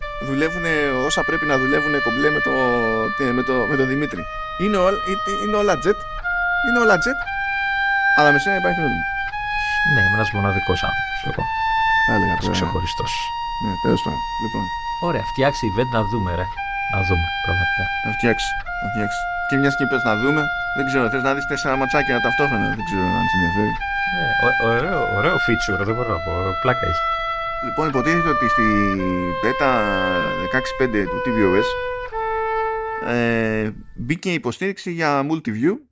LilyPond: \new Staff \with { instrumentName = "oboe" } { \time 4/4 \tempo 4 = 58 d''1 | dis''2 f''4 g''4~ | g''4 gis''4 g''4 a''4 | ais''1 |
g''2 f''2~ | f''4 g''4 a''4 g''4 | f''4 e''2 d''4 | c''2 b'4 a'4 | }